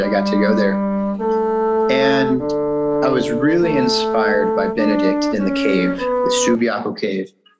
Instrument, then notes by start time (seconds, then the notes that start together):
bassoon
0.00 G3
1.18 A3
2.37 D3
3.61 A3
4.75 D4
5.38 C#4
5.97 B3